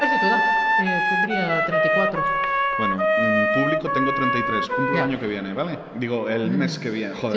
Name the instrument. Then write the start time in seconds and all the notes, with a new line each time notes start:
trumpet
0.00 A5
0.85 G#5
1.29 F#5
1.48 E5
1.70 D#5
2.14 C#5
2.97 D#5
3.85 C#5
4.69 B4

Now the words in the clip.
Es de tu edad. eh, tendría 34. Bueno, mm, público tengo 33, cumplo Ya. el año que viene, ¿vale? Digo, el mes que viene, joder.